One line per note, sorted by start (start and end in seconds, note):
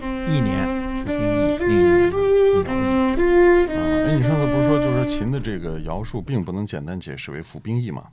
0.00 1.05 C4
1.06 1.59 D4
1.59 2.11 F4
2.11 2.64 G4
2.66 3.17 C4
3.17 3.67 F4
3.67 4.20 D#4
4.22 5.27 D4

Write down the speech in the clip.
一年服兵役，另一年呢服徭役。啊，哎，你上次不是说就是秦的这个徭戍并不能简单解释为服兵役吗？